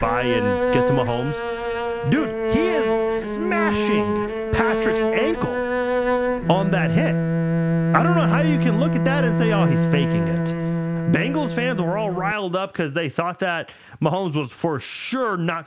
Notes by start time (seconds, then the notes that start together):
0.02 B3
1.06 A#3
2.14 A3
3.22 G#3
4.29 A3
5.34 B3
6.42 E3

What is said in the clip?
by and get to Mahomes. Dude, he is smashing Patrick's ankle on that hit. I don't know how you can look at that and say, oh, he's faking it. Bengals fans were all riled up because they thought that Mahomes was for sure not